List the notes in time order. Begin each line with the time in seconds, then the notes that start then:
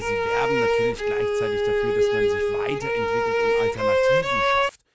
0.00 A#4
0.98 G#4
2.80 A#4
3.77 C5
4.22 C#5